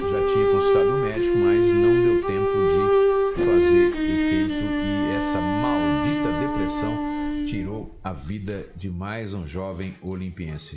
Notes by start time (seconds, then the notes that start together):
0.00 G4
1.15 F4
2.22 G4
3.37 F4
3.93 D#4
4.48 D4